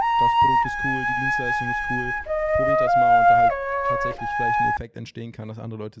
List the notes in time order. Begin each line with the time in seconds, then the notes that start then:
0.00 A#5
0.64 G#5
2.26 D#5
2.86 F5
3.49 C#5
4.18 G#5